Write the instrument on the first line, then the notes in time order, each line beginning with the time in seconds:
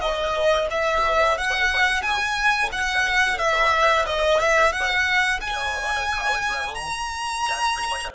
violin
0.00 D#5
0.70 E5
1.37 F#5
2.02 G#5
2.72 F#5
3.38 E5
4.05 D#5
4.39 E5
4.72 F#5
5.41 G#5
6.74 A#5